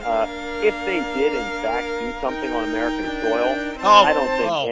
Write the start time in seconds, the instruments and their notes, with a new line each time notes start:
0.00 cello A#3, viola D4, violin A#4 F5
2.26 cello D#4, viola D#4, violin G5
3.05 cello D4
3.74 cello C4, violin C5 A5